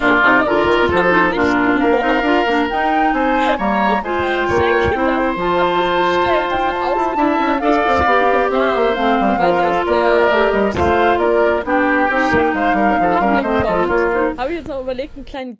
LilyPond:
<<
  \new Staff \with { instrumentName = "flute" } { \time 4/4 \tempo 4 = 134 d''2 c''4 ais'4 | f''2 g''4 gis''4 | ais''4 gis''8 g''2~ g''8 | a''2~ a''8 g''8 a''4~ |
a''4 f''2 e''4 | f''2 d''4. dis''8 | f''4 d''4 g''2 | f''2 dis''4 cis''8 c''8 | }
  \new Staff \with { instrumentName = "oboe" } { \time 4/4 f'4 ais'4 a'4 f'4 | ais'2. c''4 | cis''4 c''4 cis''4 c''4~ | c''1 |
e''4 d''2 c''4~ | c''4 ais'8 a'8 ais'2 | c''4 ais'4 g'2 | c''8 ais'8 a'8 ais'8 c''8 a'8 f'4 | }
  \new Staff \with { instrumentName = "clarinet" } { \time 4/4 d'8 dis'8 f'4. dis'8 d'4~ | d'8 dis'8 f'8 d'8 dis'2 | ais4 f'2 e'4 | f'1 |
e'4 a'4 g'2 | c'4 f'2 g'4 | f'2 d'4 dis'4~ | dis'4. cis'8 c'8 f'4 dis'8 | }
  \new Staff \with { instrumentName = "bassoon" } { \time 4/4 ais,8 c8 d8 dis8 f4 ais,4 | ais8 c'8 d'8 ais8 dis'4 c'4 | g4 gis4 ais4 c'4 | f2 f'4. e'8 |
d'8 cis'8 d'8 c'8 b4 c'8 ais8 | a8 g8 f4 ais4 a8 g8 | a4 ais4 b4 c'8 ais8 | gis8 g8 f8 g8 a8 f8 ais4 | }
>>